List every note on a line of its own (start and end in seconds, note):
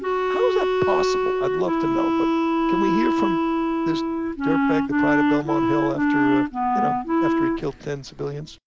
0.00 1.62 F#4
1.64 4.34 E4
4.35 4.88 C#4
4.88 5.42 D4
5.44 5.93 E4
5.93 6.47 D4
6.51 7.04 B3
7.04 7.58 E4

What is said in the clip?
How is that possible? I'd love to know. But can we hear from this dirtbag, the pride of Belmont Hill, after uh, you know, after he killed 10 civilians?